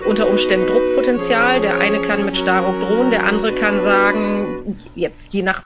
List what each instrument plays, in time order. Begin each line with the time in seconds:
0.00 bassoon B2, viola D#4, clarinet F#4, violin B4
1.13 bassoon F3, viola C#4, clarinet G#4, violin C#5
2.30 bassoon F#3, clarinet F#4, violin A#4
3.46 bassoon B2, viola D4, violin B4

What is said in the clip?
unter Umständen Druckpotenzial. Der eine kann mit Starruck drohen, der andere kann sagen, jetzt je nach